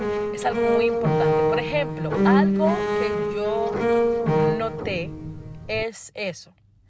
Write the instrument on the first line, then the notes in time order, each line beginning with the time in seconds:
double bass
0.00 G#3
0.53 A#3
1.05 D#3
2.15 G3
2.67 G#3
3.79 A#3
4.26 D#3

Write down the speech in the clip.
es algo muy importante. Por ejemplo, algo que yo noté es eso,